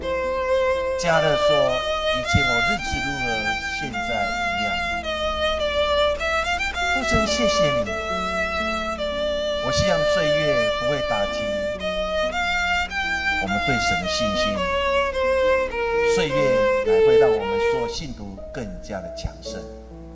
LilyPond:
\new Staff \with { instrumentName = "violin" } { \time 4/4 \tempo 4 = 107 c''2 d''4 dis''4 | f''4 g''2 f''4~ | f''4 dis''4 d''4 e''8 f''16 g''16 | f''8 e''8 d''4 e''2 |
d''1~ | d''4 dis''4 f''4 g''4 | f''4 dis''4 cis''4 c''4 | ais'4 c''4 a'4 ais'4 | }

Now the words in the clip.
加勒说：“以前我日子如何，现在一样。”父神，谢谢你。我希望岁月不会打击我们对神的信心，岁月乃会让我们所信徒更加的强盛。